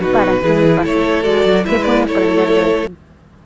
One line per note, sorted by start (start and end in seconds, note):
0.00 0.41 B2
0.00 0.42 D#4
0.00 0.41 F#4
0.00 0.82 B4
0.41 0.82 E3
0.41 1.23 E4
0.41 0.83 G#4
0.83 1.24 A3
0.83 1.65 A4
0.83 1.23 C#5
1.23 1.44 G#3
1.23 1.64 F#4
1.23 1.64 D5
1.44 1.65 F#3
1.64 2.07 G#3
1.64 2.87 E4
1.64 2.06 B4
1.64 1.83 E5
1.83 2.03 D5
2.07 2.87 A3
2.07 2.87 A4
2.07 2.87 C#5